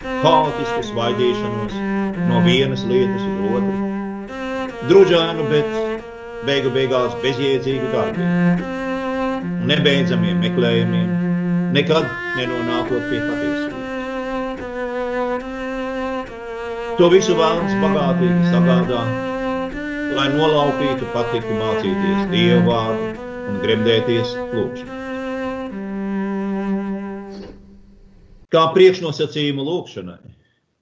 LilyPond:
\new Staff \with { instrumentName = "cello" } { \time 4/4 \tempo 4 = 70 c'8 ais8 gis4 g8 f8 g4~ | g4 c'8 ais8 a4 ais4~ | ais4 a8 f8 c'4 f4~ | f2 f'8 e'8 d'4 |
c'4 b4 c'4 ais4 | a8 g8 f4 c'4 d'4 | c'8 ais8 a8 g8 f8 a8 b4~ | b4 c'4 g2 | }